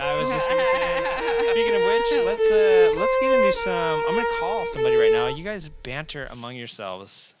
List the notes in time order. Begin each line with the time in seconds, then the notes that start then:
0.00 C5
1.19 A#4
2.37 A4
2.96 C5
3.54 A#4
4.76 A4